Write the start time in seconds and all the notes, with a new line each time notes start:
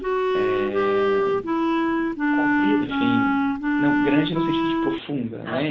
0.00 F#4
0.71 G4
1.43 E4
2.16 D4
2.87 C#4
3.59 D4
4.31 E4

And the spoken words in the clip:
É, Cumprido. enfim, não, grande no sentido de profunda, Ah, né?